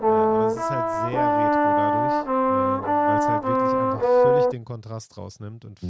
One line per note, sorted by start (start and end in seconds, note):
0.00 0.56 A3
0.56 1.12 E4
1.14 2.25 D4
2.25 2.81 C4
2.86 3.41 D4
3.41 3.98 C4
4.00 4.52 B3